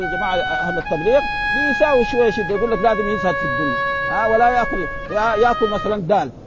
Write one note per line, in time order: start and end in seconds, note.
0.00 0.85 F#5
0.85 2.54 G#5
2.54 5.09 C#5
5.09 5.95 D#5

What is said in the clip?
الجماعة أهل التبليغ بيساوي شوية شدة يقول لك لازم يزهد في الدنيا. ها ولا يأكل يأكل مثلا دال.